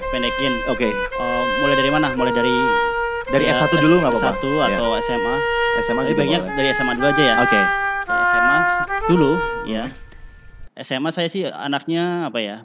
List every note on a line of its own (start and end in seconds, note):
0.00 0.80 C5
0.81 1.07 B4
1.11 2.17 C5
2.17 3.24 A#4
3.26 4.06 C5
4.06 4.31 A#4
4.31 4.82 C5
4.82 6.43 A#4
6.46 6.98 G#4
6.98 8.05 G4
8.06 8.87 F4
8.87 9.00 G4
9.00 9.14 A4
9.14 9.67 A#4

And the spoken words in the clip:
Pendekin. Oke. Eh, mulai dari mana? Mulai dari Dari saya S1 dulu nggak apa-apa? S1 atau SMA? SMA Tapi juga baiknya boleh. dari SMA dulu aja ya. Oke. Dari SMA dulu ya. Hmm. SMA saya sih anaknya apa ya?